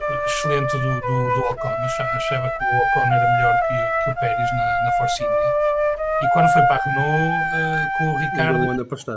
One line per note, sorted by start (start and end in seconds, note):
0.00 1.02 D5
1.02 1.54 B4
1.56 2.59 E5
2.59 3.10 G5
3.10 3.61 F5
3.61 4.13 E5
4.15 5.18 F5
5.18 5.96 D5
5.96 6.22 D#5
6.22 6.72 F5
6.72 8.79 G5